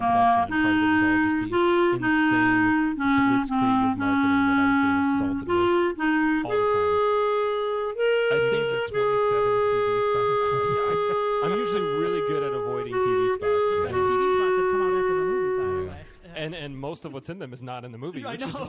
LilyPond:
\new Staff \with { instrumentName = "clarinet" } { \time 4/4 \tempo 4 = 121 ais4 dis'2 f'4 | dis'2 cis'4 c'4 | cis'2. f'4 | dis'4 gis'2. |
ais'2 gis'2~ | gis'1~ | gis'2 fis'4 gis'4 | fis'1 | }